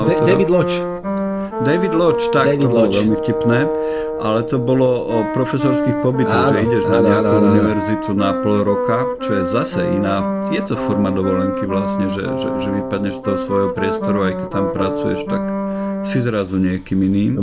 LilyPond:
\new Staff \with { instrumentName = "bassoon" } { \time 4/4 \tempo 4 = 118 dis4 f4 g4 a4 | ais4 ais,4 dis2~ | dis2 dis'4 d'4 | a4 ais2 dis'4 |
c'4 b4 c'4 f4 | g4 c4 c'4 g4 | c2 c'8 b8 a8 g8 | fis8 e8 d4 g2 | }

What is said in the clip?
David Lodge. David Lodge, tak, David to bolo Lodge. veľmi vtipné, ale to bolo o profesorských pobytoch, Áno, že ideš na áno, nejakú áno, áno. univerzitu na pol roka, čo je zase iná, je to forma dovolenky vlastne, že, že, že vypadneš z toho svojho priestoru, aj keď tam pracuješ, tak si zrazu niekým iným.